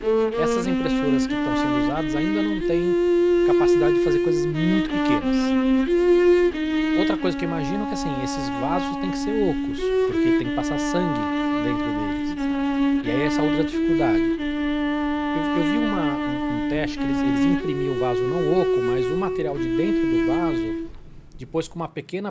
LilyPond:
\new Staff \with { instrumentName = "viola" } { \time 4/4 \tempo 4 = 92 a8 ais8 c'4 d'4 dis'4 | f'2. dis'8 d'8 | c'4 f'4 dis'4 cis'4~ | cis'2. fis'8 e'8 |
d'2. cis'4 | d'4 e'4 d'2~ | d'2 cis'4 fis'4~ | fis'2 e'2 | }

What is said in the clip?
essas impressoras que estão sendo usadas ainda não têm capacidade de fazer coisas muito pequenas. Outra coisa que eu imagino é que assim, esses vasos têm que ser ocos, porque tem que passar sangue dentro deles. Exato. E aí essa outra dificuldade. Eu, eu vi uma, um, um teste que eles, eles imprimiam o vaso não oco, mas o material de dentro do vaso, depois com uma pequena